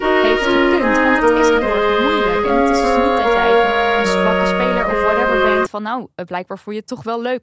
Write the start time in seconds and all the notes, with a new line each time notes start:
0.00 D#4 F#4 A#4 D#5
0.41 C#4 F4
0.78 C4 D#4 G#4
1.21 A#3 A#4
1.60 G#3 G#4 C5
2.43 C#4 C#5 F5
2.82 C4
3.23 A#3 A#4
3.62 G#3
4.02 F#3 D#5
4.86 G#3 G#4 C5
5.27 F#4